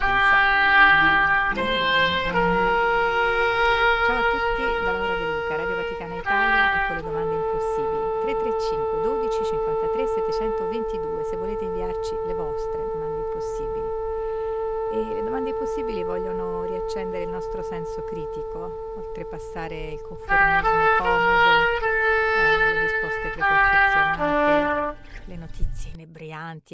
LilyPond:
\new Staff \with { instrumentName = "oboe" } { \time 4/4 \tempo 4 = 77 g'2 c''4 ais'4~ | ais'1 | g'4 a'2.~ | a'1~ |
a'1~ | a'1~ | a'2 g'8 a'8 ais'4 | a'2 g'4 d'4 | }